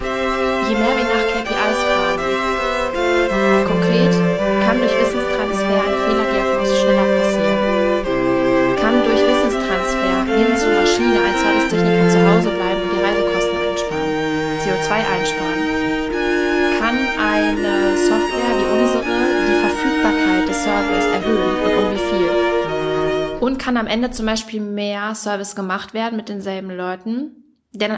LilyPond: <<
  \new Staff \with { instrumentName = "violin" } { \time 4/4 \tempo 4 = 82 e''4 f''4 g''4 e''4 | f''8 e''8 d''2. | e''4 d''2 c''4 | d''4 e''4 f''4 g''4 |
f''4 d''2 g''4~ | g''2 gis''4 g''8 gis''8 | ais''2 gis''4 fis''4 | f''4 dis''4 d''4 dis''4 | }
  \new Staff \with { instrumentName = "violin" } { \time 4/4 c''2 d''4 c''4~ | c''2 b'8 c''8 d''4~ | d''8 c''4. b'4 g'4~ | g'2 a'4 ais'4 |
a'4 ais'2.~ | ais'1~ | ais'4 dis''4 ais'2~ | ais'8 gis'8 fis'8 gis'8 ais'2 | }
  \new Staff \with { instrumentName = "viola" } { \time 4/4 g'4 a'4 g'2 | f'8 g'8 a'4 g'2~ | g'2~ g'8 f'8 e'4 | d'4 c'4. f'4 e'8 |
f'2. dis'4~ | dis'2 f'4 dis'4 | f'4 fis'4 f'4 dis'4 | d'4 dis'4 f'4 fis'4 | }
  \new Staff \with { instrumentName = "cello" } { \time 4/4 c'4 a4 b4 c'8 b8 | a8 g8 f4 g8 a8 b8 g8 | c'4 g2 c4 | b4 c'4 a8 d'8 ais8 c'8 |
f4 ais2 dis4~ | dis4 dis'4 d'4 dis'4 | d'4 c'4 d'4 dis'4 | ais4 b4 ais4 dis4 | }
>>